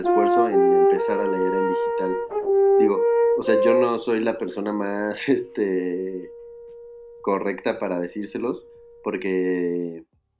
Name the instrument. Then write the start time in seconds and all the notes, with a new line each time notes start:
horn
0.03 F4
0.50 G4
0.96 A#4
2.31 G#4
2.44 G4
2.93 A#4
3.44 C5
3.91 A#4